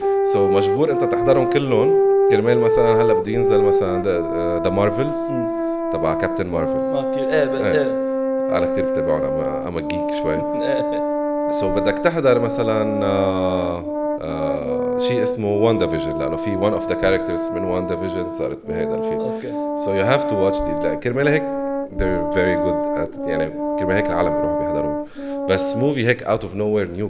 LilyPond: \new Staff \with { instrumentName = "horn" } { \time 4/4 \tempo 4 = 74 g'4 f'4 g'4 a'4 | g'8. f'16 e'2. | c'1 | d'2. cis'4~ |
cis'4 d'8 cis'8 b4 e'4~ | e'2. a4 | d'2 cis'4 d'4~ | d'8 cis'8 d'2 cis'4 | }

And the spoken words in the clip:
so, مجبور انت تحضرهم كلهم كرمال مثلا هلا بده ينزل مثلا The Marvels مم. تبع كابتن مارفل ما كثير إيه. إيه أنا كثير بتابعهم I'm geek شوي. so, بدك تحضر مثلا آه آه شيء اسمه WandaVision لأنه في one of the characters من WandaVision صارت بهيدا الفيلم. أوكي. so you have to watch these كرمال هيك they're very good at. يعني كرمال هيك العالم بيروحوا بيحضرون. بس movie هيك out of nowhere new